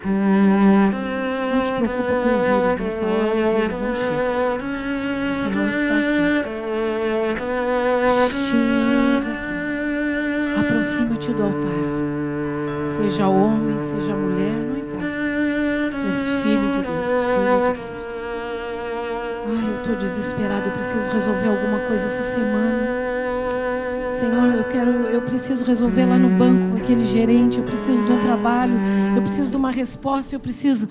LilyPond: \new Staff \with { instrumentName = "cello" } { \time 4/4 \tempo 4 = 65 g4 c'4 b4 a4 | b4 cis'4 d'4 a4 | b4 cis'4 d'2 | d1~ |
d16 d'4 cis'4 b4 ais8.~ | ais4~ ais16 b2~ b8.~ | b1 | fis4 b,4 gis4 g4 | }